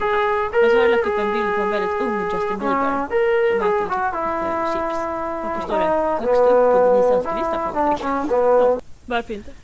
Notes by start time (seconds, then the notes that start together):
0.00 G#4
0.52 A#4
1.03 G#4
2.59 C#4
3.10 A#4
3.61 G#4
3.89 F#4
4.13 E4
5.70 D#4
6.22 B3
7.24 E4
7.73 D4
8.01 C#4
8.29 B3